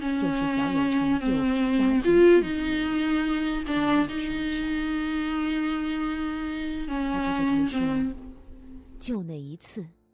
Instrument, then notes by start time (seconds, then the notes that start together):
viola
0.00 C#4
1.20 C4
2.04 F4
2.42 D#4
3.67 D4
4.08 D#4
6.88 C#4
7.71 C4